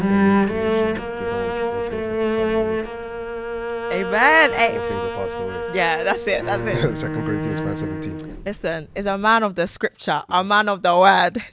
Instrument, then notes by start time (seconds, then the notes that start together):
cello
0.00 G3
0.47 A3
0.97 A#3
1.91 A3
2.84 A#3
6.40 A#2
6.86 D#3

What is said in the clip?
A new creation. Behold, all things have become new. Amen. Hey. All things are passed away. Yeah, that's it. That's it. Second Corinthians five seventeen. Listen, is a man of the scripture, a man of the word.